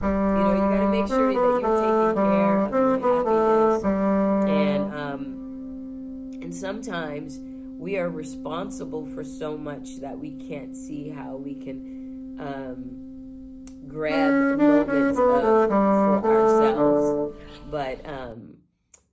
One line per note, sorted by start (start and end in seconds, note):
0.01 1.09 G3
1.09 1.33 C4
1.33 1.60 B3
1.61 2.14 A3
2.14 2.68 G3
2.71 2.98 C4
3.01 3.24 B3
3.24 3.78 A3
3.83 4.89 G3
4.89 14.07 C4
14.07 14.57 C#4
14.57 14.84 D4
14.86 15.13 C#4
15.14 15.41 B3
15.41 15.68 A3
15.68 16.21 G3
16.21 16.73 A3
16.73 17.27 D3